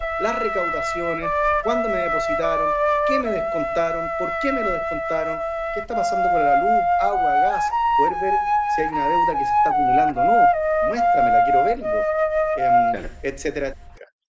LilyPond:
\new Staff \with { instrumentName = "flute" } { \time 4/4 \tempo 4 = 148 e''2. d''4 | e''2 d''2 | e''1~ | e''2~ e''8 f''4.~ |
f''4. fis''4 gis''8 ais''4 | gis''2 ais''4 gis''4 | fis''4 f''4 dis''4 f''4~ | f''4 dis''2 f''4 | }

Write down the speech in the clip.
las recaudaciones, cuándo me depositaron, qué me descontaron, por qué me lo descontaron, qué está pasando con la luz, agua, gas, poder ver si hay una deuda que se está acumulando o no, muéstramela, quiero verlo, em, etcétera, etcétera.